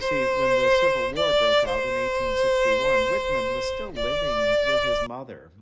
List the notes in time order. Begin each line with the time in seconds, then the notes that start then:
0.00 C5
1.16 D5
1.65 C5
3.96 D5